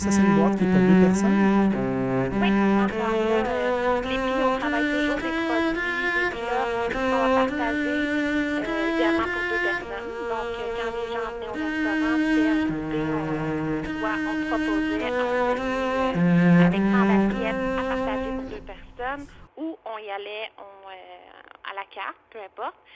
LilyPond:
\new Staff \with { instrumentName = "cello" } { \time 4/4 \tempo 4 = 104 g4 fis4 g4 c4 | g4 a4 b4 c'4 | d'4 e'4 f'4 ais4 | c'4 d'2 e'4 |
f'4 ais2. | dis'2 dis2 | dis'2 b4 c'4 | f4 g4 c'2 | }